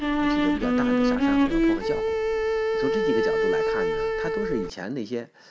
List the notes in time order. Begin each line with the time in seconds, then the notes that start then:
0.00 D4
0.61 B3
1.18 C#4
1.50 E4
1.81 A4